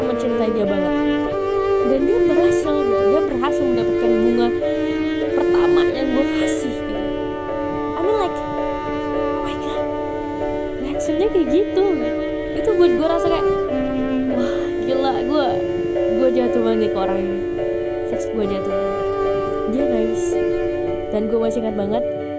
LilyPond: \new Staff \with { instrumentName = "viola" } { \time 4/4 \tempo 4 = 91 ais4 d'4 g'4 f'4 | g'4 f'2 dis'4 | f'4 dis'4 d'2~ | d'1~ |
d'8. dis'2~ dis'8 f'8 g'16~ | g'8. c'4 f'2~ f'16~ | f'1 | g'2 f'2 | }